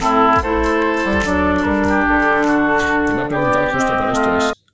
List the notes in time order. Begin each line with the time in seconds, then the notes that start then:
0.00 A2 C4 E4 A4
0.42 A3 E4 A4 C5
1.04 G3
1.23 F#3 D4 D5
1.62 G3 A#4
1.88 G4
2.07 D3 A4
2.46 F#4
3.30 B3 G4 D5
3.71 C4 D#5
4.11 A3 F4